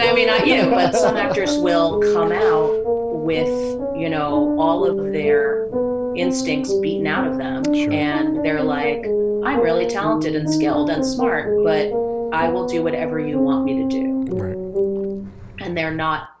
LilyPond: \new Staff \with { instrumentName = "tuba" } { \time 4/4 \tempo 4 = 126 b4 c'4 b8 cis'8 d'4 | gis4 a4 ais4 b4 | cis'4 d'4 g4 a4 | b4 c'4 g4 c'4 |
d'4 dis'8 d'8 c'8 ais8 gis4 | ais4 dis4 dis'8 d'8 c'8 ais8 | gis4 ais4 b2 | c'2 fis4 g4 | }